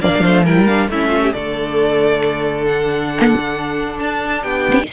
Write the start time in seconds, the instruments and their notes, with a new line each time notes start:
0.00 cello A#3, viola D4, violin D5 F5
0.22 cello A3, violin C5
0.43 cello G3, viola E4, violin A#4 G5
0.66 viola D4, violin F5
0.88 cello A3, viola C#4, violin E4 E5
1.08 violin F4
1.22 violin G4
1.32 cello D3, viola A3, violin A4 D5
2.66 viola D4, violin F#5
3.99 cello D4, violin A5
4.42 cello B3, violin G4 G5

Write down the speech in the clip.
open your eyes. And these